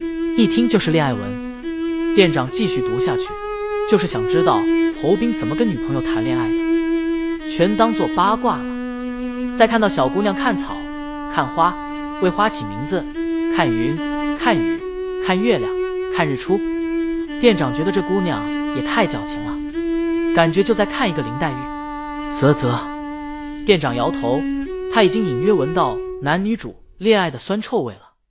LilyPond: \new Staff \with { instrumentName = "viola" } { \time 4/4 \tempo 4 = 73 e'4 b4 e'4 fis'4 | gis'4 fis'8 e'8 dis'4 e'4~ | e'4 dis'4 b2 | cis'4 d'2. |
e'4 d'8 e'8 fis'2 | e'4 d'2. | e'4 d'2.~ | d'4 cis'4 fis'2 | }